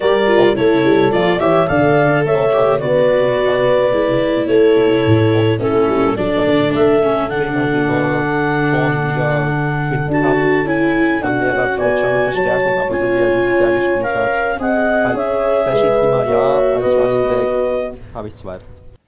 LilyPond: <<
  \new Staff \with { instrumentName = "clarinet" } { \time 4/4 \tempo 4 = 107 d''4 cis''4 d''8 e''8 f''4 | e''4 d''2. | cis''2 a'4 d''4 | e''4 fis''2.~ |
fis''2 a''4 gis''4 | fis''4 gis''4 a''4 gis''4~ | gis''4 f''4 fis''4 e''4~ | e''2 dis''2 | }
  \new Staff \with { instrumentName = "horn" } { \time 4/4 ais'4 a'4. cis''8 d''4 | cis''4 b'2. | a'2 e'4 a'4~ | a'1~ |
a'1~ | a'4 d''4 cis''2~ | cis''2 dis''4 cis''4 | b'4 cis''4 b'2 | }
  \new Staff \with { instrumentName = "viola" } { \time 4/4 g'8 f'8 e'4 f'8 g'8 a'4~ | a'8 g'8 fis'2 e'4~ | e'2 cis'4 d'4~ | d'8 cis'8 d'2.~ |
d'2 fis'4 e'4 | fis'2. f'4~ | f'4 ais'4 gis'2~ | gis'4 fis'2. | }
  \new Staff \with { instrumentName = "tuba" } { \time 4/4 g4 a8 g8 f8 e8 d4 | a4 b2 gis4 | a4 a,4 a8 g8 fis8 d8 | a4 d2.~ |
d2 d'4 cis'4 | d'8 cis'8 b4 fis4 cis'4~ | cis'2 c'4 cis'4 | gis4 ais4 b2 | }
>>